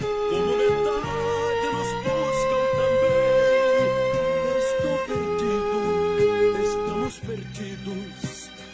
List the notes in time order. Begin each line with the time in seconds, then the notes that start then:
0.00 G#4
1.02 A#4
2.03 C5
5.07 G#4